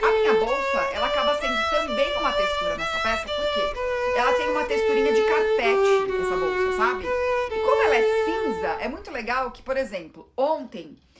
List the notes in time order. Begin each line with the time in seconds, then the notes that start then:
0.00 A4
0.46 C#5
0.95 D5
1.40 E5
1.87 D5
2.78 E5
3.27 D5
3.74 B4
4.68 A4
5.62 G4
6.08 F#4
7.03 B4
7.49 A4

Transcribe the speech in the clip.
A minha bolsa, ela acaba sendo também uma textura nessa peça, por quê? Ela tem uma texturinha de carpete, essa bolsa, sabe? E como ela é cinza, é muito legal que, por exemplo, ontem